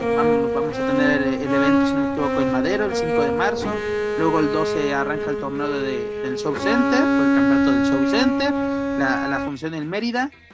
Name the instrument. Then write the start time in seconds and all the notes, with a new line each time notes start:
double bass
0.00 A#3
0.71 C4
1.44 C#4
2.17 C4
2.89 A#3
3.63 G#3
6.57 C#4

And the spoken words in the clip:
Vamos, vamos a tener el, el, evento, si no me equivoco, en Madero el 5 de marzo. Luego el 12 arranca el torneo de, del Show Center, por el campeonato del Show Center, la, la función en Mérida.